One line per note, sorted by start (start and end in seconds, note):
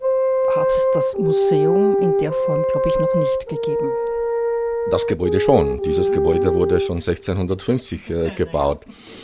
0.00 1.13 C5
1.13 2.28 G4
2.28 3.43 C5
3.46 5.19 A#4
5.19 5.77 G#4
5.77 6.92 G4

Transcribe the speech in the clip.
hat es das Museum in der Form, glaube ich, noch nicht gegeben. Das Gebäude schon. Dieses Gebäude wurde schon 1650 äh, gebaut.